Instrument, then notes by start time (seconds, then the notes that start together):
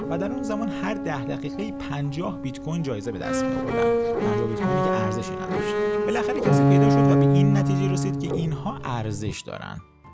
double bass
0.00 C#4
3.22 C4
3.69 A#3
4.20 G#3
4.60 F#3
5.54 G#3
6.46 C#3